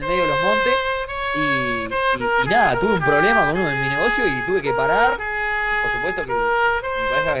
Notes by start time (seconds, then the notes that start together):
0.01 C5
1.07 C#5
1.90 C5
2.20 A#4
2.45 G#4
2.72 A#4
3.00 G4
3.54 G#4
4.65 A#4
5.18 G#4
6.28 A#4
6.82 C5